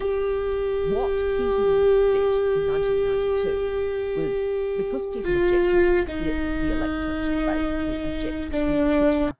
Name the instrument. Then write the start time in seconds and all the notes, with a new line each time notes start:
viola
0.00 G4
5.24 F4
6.07 D#4
8.51 D4